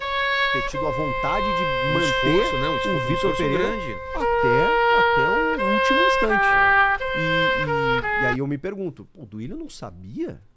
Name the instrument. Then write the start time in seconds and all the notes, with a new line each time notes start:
oboe
0.00 C#5
0.73 C5
4.20 A#4
5.57 C5
6.28 G4
7.00 C5
7.66 A#4
8.02 G#4